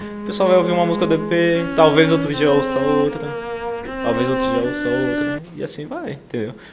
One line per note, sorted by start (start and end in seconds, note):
0.00 1.53 G#3
1.53 2.30 C#4
2.33 3.08 C4
3.08 3.85 A#3
3.86 4.63 C4
4.63 5.38 D4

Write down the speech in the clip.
O pessoal vai ouvir uma música do EP, talvez outro dia ouça outra, talvez outro dia ouça outra, e assim vai, entendeu?